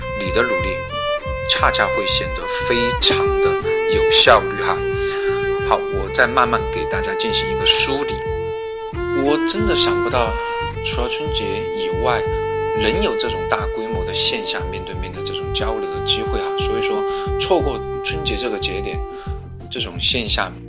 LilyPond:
\new Staff \with { instrumentName = "violin" } { \time 4/4 \tempo 4 = 99 c''4. d''8 c''2 | b'4 g'4 a'4 g'4~ | g'2 a'2~ | a'2~ a'8. f'8 e'8 f'16~ |
f'8. ais'4 a'2~ a'16~ | a'1~ | a'4 g'2.~ | g'1 | }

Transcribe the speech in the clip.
你的努力恰恰会显得非常的有效率哈。好，我再慢慢给大家进行一个梳理。我真的想不到，除了春节以外，能有这种大规模的线下面对面的这种交流的机会哈。所以说，错过春节这个节点，这种线下